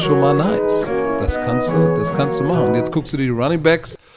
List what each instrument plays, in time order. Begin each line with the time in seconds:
0.00 double bass F#3, horn F#4 A#4, flute C#5
0.40 double bass G#3, horn D#4 G#4, flute B4
0.84 double bass A#3, horn C#4 F#4, flute C#5
1.04 horn E4
1.27 double bass B3, horn B3 D#4, flute D#5
1.66 double bass E3, horn G#4, flute C#5
2.02 horn G#3
2.09 double bass F#3, horn A#3 F#4
2.51 double bass B2, horn D#4, flute B4